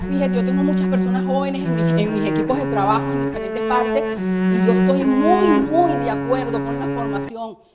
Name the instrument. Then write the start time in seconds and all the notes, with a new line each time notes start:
cello
0.01 F#3
1.64 E3
2.07 D#3
2.50 C#3
3.33 A3
4.16 F#3
5.03 G#3
5.62 C#3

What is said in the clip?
fíjate, yo tengo muchas personas jóvenes en mis, en mis equipos de trabajo en diferentes partes y yo estoy muy, muy de acuerdo con la formación.